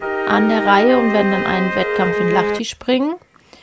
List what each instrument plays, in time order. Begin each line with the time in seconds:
0.00 cello D#4, horn G4, trumpet A#4 D#5
0.87 cello C4, trumpet C5
1.74 cello A#3, horn G#4
2.15 cello G#3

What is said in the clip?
an der Reihe und werden dann einen Wettkampf in Lahti springen.